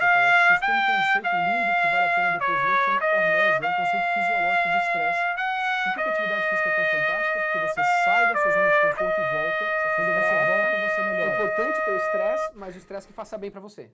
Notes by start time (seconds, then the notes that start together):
0.00 F5
0.61 G5
1.23 F5
2.40 C#5
3.00 D#5
3.62 F5
5.37 F#5
5.97 D#5
7.76 F5
8.34 D5
8.96 D#5